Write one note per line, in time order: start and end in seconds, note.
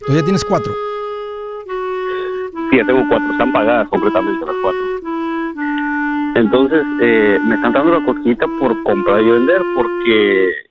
0.01 1.66 G#4
1.66 2.49 F#4
2.52 2.77 E4
2.77 3.88 D4
3.91 4.44 E4
4.44 4.99 F#4
5.01 5.54 E4
5.54 6.37 D4
6.40 6.68 C#4
6.68 8.34 D4
8.35 8.86 E4
8.86 10.53 F4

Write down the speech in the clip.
Tú ya tienes cuatro. Sí, ya tengo cuatro, están pagadas completamente las cuatro. Entonces, eh, me están dando la cosquita por comprar y vender, porque